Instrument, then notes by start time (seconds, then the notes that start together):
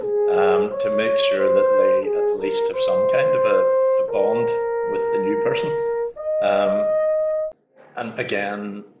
horn
0.00 G#4
0.70 C#5
1.38 C5
2.03 G#4
2.39 A#4
2.72 C5
4.08 A#4
6.15 D#5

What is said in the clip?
in um, to make sure that they at least have some kind of a, a bond with the new person. Um, and again,